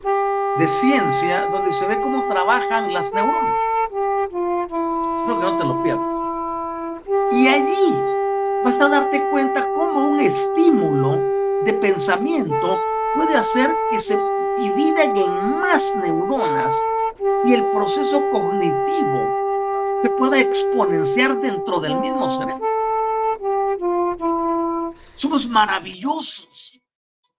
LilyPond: \new Staff \with { instrumentName = "saxophone" } { \time 4/4 \tempo 4 = 77 g'1 | a'4 g'8 f'8 e'2~ | e'4 g'2.~ | g'1 |
a'2 g'2~ | g'4 a'4 g'2~ | g'1 | c'4 a'4 g'8 f'8 e'4 | }